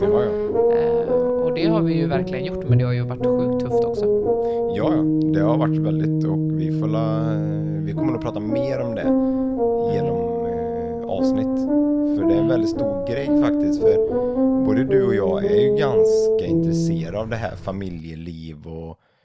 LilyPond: \new Staff \with { instrumentName = "tuba" } { \time 4/4 \tempo 4 = 113 gis4 ais4 b4 e4 | fis4 b,4 b4 ais8 gis8 | ais4 dis2.~ | dis2. dis'4 |
cis'4 c'4 ais2~ | ais4 c'4 d'4 e'4 | cis'4 d'4 a8 b8 c'4 | g4 gis4 a4 e4 | }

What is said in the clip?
Ja, ja. Eh, och det har vi ju verkligen gjort, men det har ju varit sjukt tufft också. Ja, ja, det har varit väldigt och vi får la, vi kommer nog prata mer om det genom eh, avsnitt. För det är en Mm. väldigt stor grej faktiskt, för både du och jag är ju ganska intresserade av det här familjeliv och